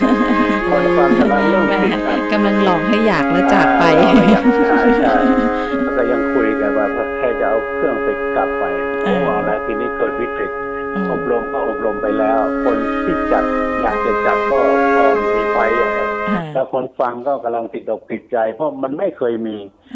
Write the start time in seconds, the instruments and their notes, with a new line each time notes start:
0.00 bassoon G#3, viola D#4, trumpet G#4, flute C5
0.60 bassoon F3, viola F4, flute C#5
1.25 bassoon G3, viola D#4, flute A#4, trumpet A#4
1.88 bassoon G#3, trumpet G#4, flute C5
3.12 bassoon C#4, viola C#4, flute F5
3.79 bassoon B3
4.41 bassoon A#3, trumpet A#4, flute F#5
5.04 bassoon C4, viola D#4, trumpet G#4
5.68 bassoon C#4, viola C#4, flute F5
6.95 bassoon C#3
12.01 bassoon C#4
12.60 viola D#4, flute D#5
13.28 bassoon C4
13.87 bassoon G#3, viola G#4, trumpet C5
14.52 bassoon C#4, trumpet C#5, flute F5
15.13 bassoon G#3, trumpet C5, flute D#5